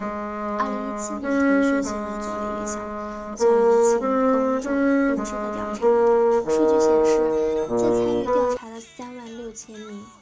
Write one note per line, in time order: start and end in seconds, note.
0.00 1.20 G#3
1.22 1.83 C#4
1.84 3.37 G#3
3.38 4.00 A#3
4.00 4.61 C4
4.64 5.16 C#4
5.16 5.77 G#3
5.81 6.42 A#3
6.44 7.67 D#3
7.67 8.25 A#2
8.25 8.55 B3